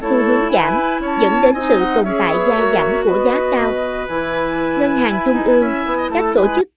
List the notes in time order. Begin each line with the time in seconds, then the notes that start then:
0.00 A3 E4 A4 C#5
0.49 E4 B4 G#5
0.99 C#4 C#5 A5
1.52 C4 D#4 D#5 G#5
1.78 F#5
2.01 C#4 G#4 C#5 E5
2.31 B3
2.55 A#3 F#4
3.05 B3 B4 D#5
3.57 B2
4.07 E3 E4 G#5
5.09 E4
5.32 D#4
5.59 C#4 E5
5.85 B3
5.97 D#5
6.09 A3 A4 A5
6.36 G#3 B4 G#5